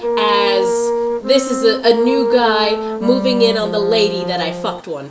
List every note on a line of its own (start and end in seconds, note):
0.00 1.20 A#3
1.22 1.82 C4
1.82 2.39 A#3
2.39 2.99 A3
2.99 3.59 G3
3.59 4.79 F3